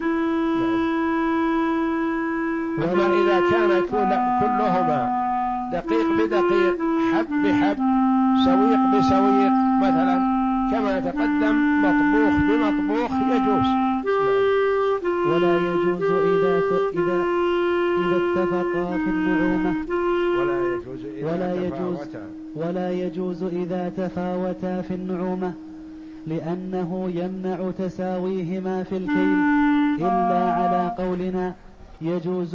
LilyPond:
\new Staff \with { instrumentName = "clarinet" } { \time 4/4 \tempo 4 = 62 e'2. f'4 | b2 e'8 f'8 e'8 d'8 | c'2.~ c'8 d'8~ | d'4. c'4 g'4 f'8~ |
f'8 g'4 f'2 dis'8~ | dis'8 f'4 dis'2~ dis'8~ | dis'1~ | dis'2 d'4 ais4 | }